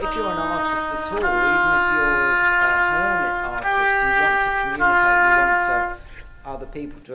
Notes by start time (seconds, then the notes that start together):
0.00 D#4
1.22 F4
3.62 G4
4.78 F4